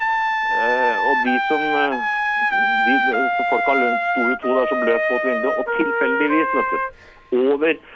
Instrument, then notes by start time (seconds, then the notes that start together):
trumpet
0.00 A5
1.26 G5
1.91 G#5
2.51 G5
3.13 F5
4.42 D#5
5.66 A#4
6.29 C5